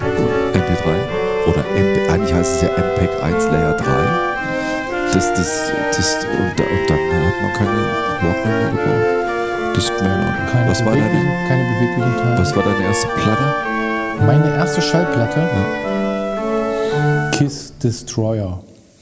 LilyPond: <<
  \new Staff \with { instrumentName = "clarinet" } { \time 4/4 \tempo 4 = 110 d''1 | e''2 f''4 g''4~ | g''4 f''4 g''4. gis''8 | ais''4 a''4 g''2 |
f''2 g''2 | a''2 f''4 a''4 | g''2 fis''2~ | fis''4 e''2 fis''4 | }
  \new Staff \with { instrumentName = "viola" } { \time 4/4 a'4 b'4 c''4 b'4 | c''2. d''4 | c''4. ais'2~ ais'8 | c''2 d''4 c''8 ais'8 |
a'4 d''2 c''4~ | c''2. d''8 cis''8 | d''4 cis''4 a'2 | b'2 a'2 | }
  \new Staff \with { instrumentName = "horn" } { \time 4/4 fis'4. g'8 a'4 g'4~ | g'2 a'4 g'8 f'8 | dis'4 f'4 dis'8 d'8 dis'8 f'8 | g'4. f'4 e'16 d'16 e'4 |
f'2. e'4 | f'1 | e'8 d'8 e'4 d'2~ | d'2 cis'4 a4 | }
  \new Staff \with { instrumentName = "double bass" } { \time 4/4 d'8 cis'8 b4 fis4 g4 | c'4 b4 a4 b4 | c'4 d'4 dis'2 | e'4 f'4 ais4 c'8 cis'8 |
d'8 c'8 ais8 a8 ais8 g8 c'4 | f2 a4 ais4~ | ais4 a4 d4 d'8 cis'8 | b8 a8 g4 a4 d4 | }
>>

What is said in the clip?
MP3 oder MP, eigentlich heißt es ja MPEG 1 Layer 3, das, das, das, und, und dann hat man keine Walkman mehr gebaut. Discman auch nicht. keine, was, war beweglichen, deine, keine beweglichen Teile. was war deine erste Platte? Meine erste Schallplatte, Ja. Kiss Destroyer.